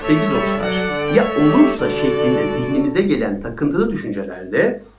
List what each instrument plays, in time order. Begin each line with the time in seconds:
0.00 cello A3, viola A4, violin C#5 E5
0.30 cello G3
0.59 cello F#3, violin D5 F#5
0.89 cello D3
1.07 violin G5
1.19 cello A3, violin C#5 E5
1.48 viola G4
1.77 cello D3, viola F#4, violin A4 D5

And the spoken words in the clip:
sevgili dostlar ya olursa şeklinde zihnimize gelen takıntılı düşüncelerde